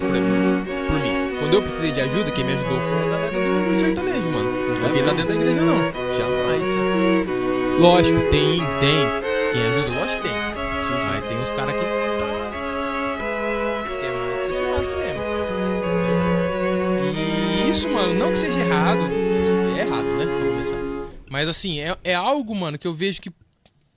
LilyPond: <<
  \new Staff \with { instrumentName = "violin" } { \time 4/4 \tempo 4 = 91 fis'4 cis''4 dis''2 | cis''2 b'2~ | b'8 cis''8 dis''4 cis''4 b'4~ | b'4 e''4 fis''4 gis''8 fis''8 |
e''4 dis''2 e''4~ | e''2 dis''2 | cis''2 dis''4 b'4 | cis''8 b'8 a'4 gis'2 | }
  \new Staff \with { instrumentName = "violin" } { \time 4/4 cis'4 fis'2 b'4~ | b'4 ais'4 fis'2 | gis'8 ais'8 b'4 ais'4 fis'4 | gis'4 cis''4 c''8 cis''8 dis''4 |
cis''4 c''2 cis''4 | b'4 cis''2 b'4~ | b'2 ais'4 gis'4~ | gis'4. fis'8 f'2 | }
  \new Staff \with { instrumentName = "viola" } { \time 4/4 ais4 cis'4 b2 | gis'4 fis'8 e'8 dis'2 | e'4 fis'4. e'8 dis'4 | e'8 fis'8 gis'4 a'4 gis'4~ |
gis'1~ | gis'4 fis'2 gis'4~ | gis'4 fis'4 dis'2 | cis'1 | }
  \new Staff \with { instrumentName = "cello" } { \time 4/4 fis4 ais4 b8 ais8 gis8 fis8 | e4 fis4 b,4 b4 | e4 b,4 fis4 b,4 | e8 dis8 cis8 cis'8 dis'8 cis'8 c'8 gis8 |
cis'4 gis2 cis'4 | gis4 ais4 b8 ais8 gis8 fis8 | f4 fis4 g4 gis8 fis8 | f4 fis4 cis2 | }
>>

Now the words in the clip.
Por exemplo, por mim. Quando eu precisei de ajuda, quem me ajudou foi a galera do, do sertanejo, mano. Não foi É quem tá mesmo? dentro da igreja, não. Jamais. Lógico, tem, tem. Quem ajuda, lógico tem. Sim, sim. Mas tem os caras que tá. Que quer mais que você se lasque mesmo. Entendeu? E isso, mano, não que seja errado. É errado, né? Pra começar. Mas assim, é, é algo, mano, que eu vejo que.